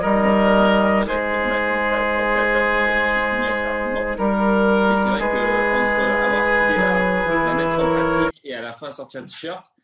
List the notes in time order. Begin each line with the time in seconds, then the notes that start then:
0.00 G3 D#4 A#4 D#5
1.06 G#3 G#4 C5
4.17 G3 A#4
5.19 G#3 G#4 B4
6.75 F#3
7.24 E3 E4
7.78 A#4 C#5